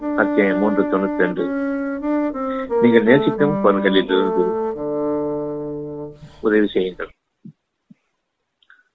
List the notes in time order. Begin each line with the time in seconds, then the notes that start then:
0.00 D4
1.35 C#4
2.01 D4
2.32 C4
2.69 A#3
3.04 A3
3.36 G3
4.07 A3
4.74 D3